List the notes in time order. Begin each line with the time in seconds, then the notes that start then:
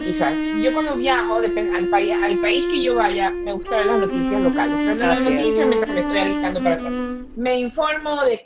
0.00 D#4
0.92 F4
3.65 G4
4.09 C4
4.53 D4
4.98 C4
5.40 A3
5.86 D4
6.57 C4
6.79 B3